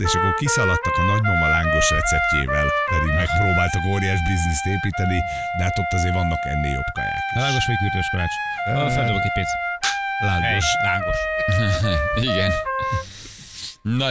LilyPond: \new Staff \with { instrumentName = "trumpet" } { \time 4/4 \tempo 4 = 147 a'4 ais'4 c''4 f''4 | dis''4 f''4 d''4 c''8 dis''8 | f''4 g''2. | f''1~ |
f''4 g''2. | gis''4 f''2. | g''2 f''4 dis''4~ | dis''4 d''4 dis''4 c''4 | }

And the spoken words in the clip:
és akkor kiszaladtak a nagymama lángos receptjével, pedig megpróbáltak óriás bizniszt építeni, de hát ott azért vannak ennél jobb kaják is. Lángos vagy kürtös kalács? Feldobok egy pénz. Hey, Lángos. lángos. Igen. Na